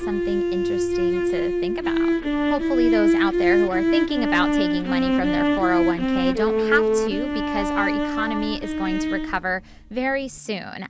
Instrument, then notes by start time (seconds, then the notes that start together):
viola
0.00 F4
1.83 E4
2.24 D4
2.60 E4
3.32 F4
3.72 E4
4.08 D4
4.85 C4
5.23 D4
5.59 E4
5.98 C4
6.35 A3
7.10 D4
8.61 D#4